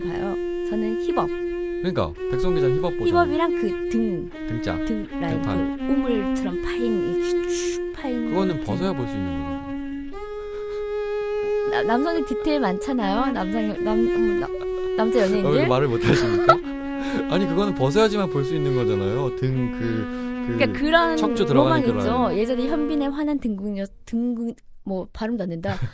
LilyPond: \new Staff \with { instrumentName = "viola" } { \time 4/4 \tempo 4 = 83 f'2. fis'4 | f'2 dis'4 cis'4 | c'4 f'2 dis'4 | cis'2 gis'2~ |
gis'2 cis'8 dis'8 f'4 | fis'2 f'4 cis'4~ | cis'4 fis'2 b4~ | b4 ais4 b4 ais4 | }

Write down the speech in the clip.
봐요. 저는 힙업, 그러니까 백성 기자는 힙업 보잖아요. 힙업이랑 그 등, 등짝 등 라인, 등판. 그 우물처럼 파인 이렇게 쭉 파인. 그거는. 벗어야 볼 수 있는 거잖아요. 나- 남성들 디테일 많잖아요. 남성 남 나- 남자 어, 왜 연예인들. 말을 못 하십니까? 아니 그거는 벗어야지만 볼 수 있는 거잖아요. 등 그 그 그러니까 그런 척추 들어가는 로망 그 있죠. 예전에 현빈의 화난 등근육 등근 뭐 발음도 안 된다.